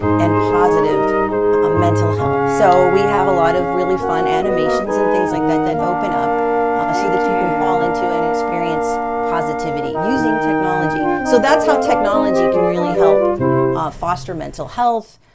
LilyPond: <<
  \new Staff \with { instrumentName = "flute" } { \time 4/4 \tempo 4 = 139 c''4. cis''8 dis''4 c''4~ | c''4 f''2.~ | f''4~ f''16 fis''4 dis''4 gis''8.~ | gis''16 fis''4 f''2~ f''8.~ |
f''1~ | f''2. g''4~ | g''2. f''4 | dis''4 d''8 dis''16 f''16 d''4 c''4 | }
  \new Staff \with { instrumentName = "horn" } { \time 4/4 gis'2 ais'4 gis'4~ | gis'1~ | gis'4~ gis'16 fis'2 b'8.~ | b'16 ais'2.~ ais'8.~ |
ais'1~ | ais'1~ | ais'2 dis''4. d''8~ | d''8 c''4 b'16 a'16 b'4 g'4 | }
  \new Staff \with { instrumentName = "saxophone" } { \time 4/4 dis'1~ | dis'4 cis'2.~ | cis'2~ cis'16 b8 ais8 dis'8.~ | dis'4~ dis'16 d'2~ d'8.~ |
d'1~ | d'2. dis'4~ | dis'4. f'8 dis'8 d'8 c'8 d'8 | dis'8 g'8 gis'8 d'8 g'8 f'8 e'4 | }
  \new Staff \with { instrumentName = "tuba" } { \time 4/4 gis,4 gis4 g4 gis4 | gis,4 cis2.~ | cis16 cis'4 ais4 b4 gis8.~ | gis16 dis4 ais2~ ais8.~ |
ais1~ | ais2. dis'8 dis8~ | dis4 dis'8 d'8 c'8 ais8 a8 b8 | c'4 f4 g4 c4 | }
>>